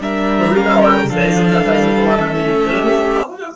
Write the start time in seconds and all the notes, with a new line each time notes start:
0.00 G3 D4 A#4 E5
0.54 C#4 F5
0.81 G5
1.09 F3 D4 A4 F5
1.64 G3
2.17 A3 C#4 E5
2.71 G4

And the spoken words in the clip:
Foi muito da hora. Uns 10 anos atrás eu tô lá na Americanas, eu tô lá, vamos ver o